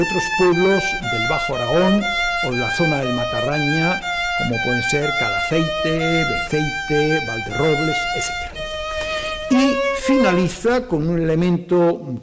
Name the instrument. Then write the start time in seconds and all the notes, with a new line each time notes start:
violin
0.00 A5
0.51 G5
1.02 F5
1.52 D#5
2.00 F5
2.51 G5
3.02 D#5
3.51 G5
4.01 F5
4.52 G5
5.01 F5
5.51 D#5
5.99 F5
6.50 G5
7.49 F5
8.55 D#5
9.50 C#5
10.01 C5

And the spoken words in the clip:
otros pueblos del Bajo Aragón o de la zona del Matarraña, como pueden ser Calaceite, Beceite, Valderrobles, etc. Y finaliza con un elemento